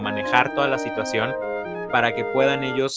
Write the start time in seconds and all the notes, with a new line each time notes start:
0.00 C4 D#4 C5 G#5
0.22 D4 F4
0.44 D#4 A#4 G5
0.70 D4
0.93 C4 C5
1.19 A#3
1.40 G#3 F5
1.63 F3 G#4 G5
1.74 G#5
1.88 A#3 A#4 F5
2.11 G#3
2.34 A#3 D4
2.61 G#4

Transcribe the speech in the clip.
manejar toda la situación para que puedan ellos